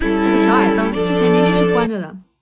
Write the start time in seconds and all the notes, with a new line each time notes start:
0.00 G3 C#4 E4 A4
0.91 F3 D4 A4 D5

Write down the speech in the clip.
那个小矮灯，之前明明是关着的。